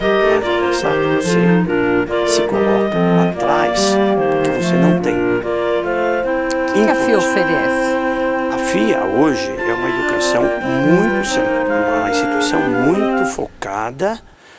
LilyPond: <<
  \new Staff \with { instrumentName = "clarinet" } { \time 4/4 \tempo 4 = 144 dis''4 d''8 c''2~ c''8 | ais'4 d''4 dis''2 | d''2 c''2 | ais'4 d''4 f''4 g''4~ |
g''1~ | g''2. a''4~ | a''4 g''2. | f''2 g''8 f''8 dis''8 f''8 | }
  \new Staff \with { instrumentName = "horn" } { \time 4/4 ais'2. a'4 | f'4 ais'2 a'4 | f'4 g'2 f'4~ | f'4 ais'4 c''2~ |
c''1~ | c''1 | d''4. c''4 b'8 c''4~ | c''4 ais'8 gis'8 g'2 | }
  \new Staff \with { instrumentName = "clarinet" } { \time 4/4 g'4 f'4 g'4 f'8 dis'8 | d'4 f'4 g'4 c'4 | ais2. a4 | d'4 f'2 e'4~ |
e'1~ | e'2. f'4~ | f'4. e'8 f'4 dis'4~ | dis'4 d'2 c'4 | }
  \new Staff \with { instrumentName = "cello" } { \time 4/4 g8 a8 ais4 dis4 f4 | ais,4 ais8 a8 g4 f4 | ais4 g4 dis4 f4 | ais,4 ais4 a4 c'4~ |
c'1~ | c'2. f'8 e'8 | d'8 c'8 ais8 c'8 f8 g8 c'8 ais8 | gis8 a8 ais4 b4 c'4 | }
>>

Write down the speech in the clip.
mais avançada, você se coloca atrás porque você não tem. O que, que a FIA oferece? A FIA hoje é uma educação muito, uma instituição muito focada